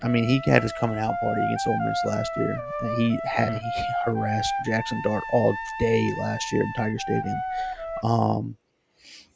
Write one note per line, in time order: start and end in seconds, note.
0.00 1.03 E5
1.05 1.55 F5
1.55 1.79 G5
1.79 2.05 F5
2.05 2.57 E5
2.57 3.08 D5
3.09 3.60 E5
3.61 4.13 F5
4.14 4.63 G5
4.63 6.96 A5
6.97 7.22 G5
7.22 7.74 F#5
7.76 8.02 E5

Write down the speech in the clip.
I mean, he had his coming out party against Ole Miss last year, and he had mm-hmm. he harassed Jackson Dart all day last year in Tiger Stadium. Um,